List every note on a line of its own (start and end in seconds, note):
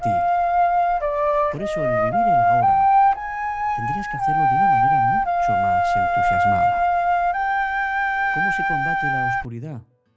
0.00 1.00 F5
1.00 1.53 D5
1.58 2.11 D#5
2.11 2.61 F5
2.61 3.14 G5
3.14 4.20 G#5
4.20 5.25 G5
5.25 7.33 F5
7.33 9.43 G5